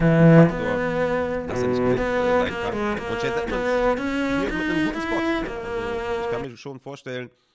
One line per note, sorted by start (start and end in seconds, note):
0.00 0.49 E3
0.49 1.48 B3
1.51 1.97 B2
1.97 2.46 B3
2.48 2.72 A#3
2.72 2.97 G#3
2.98 3.47 A#3
3.50 3.97 B3
3.97 4.47 C#4
4.49 4.94 D#4
4.94 5.43 E4
5.47 6.45 A#3